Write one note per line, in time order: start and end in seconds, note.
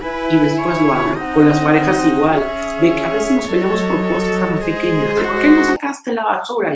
0.00 1.16 E4
0.00 1.15 E4
0.00 0.57 B4
0.00 1.15 G#5
0.57 1.14 C#5
1.14 2.29 C4
1.14 2.31 D#4
1.14 2.30 D#5
1.14 2.32 F#5
2.29 3.44 C#4
2.29 3.47 G#4
2.29 4.61 C#5
2.29 3.47 E5
3.47 4.62 F#3
3.47 4.61 A4
3.47 5.76 D#5
4.61 5.76 G#3
4.61 5.18 G#4
4.61 5.76 C5
5.24 5.76 F#4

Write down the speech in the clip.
y después lo hablo. Con las parejas igual, de que a veces nos peleamos por cosas tan pequeñas. ¿Por qué no sacaste la basura?